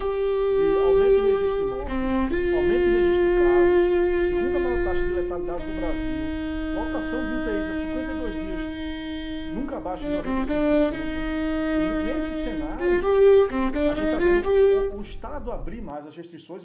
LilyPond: \new Staff \with { instrumentName = "viola" } { \time 4/4 \tempo 4 = 129 g'1 | c'4 f'2.~ | f'1 | dis'1~ |
dis'1~ | dis'4. d'8 c'8 d'4 dis'8~ | dis'2.~ dis'8 f'8 | g'4 c'8 d'8 dis'8 f'8 g'4 | }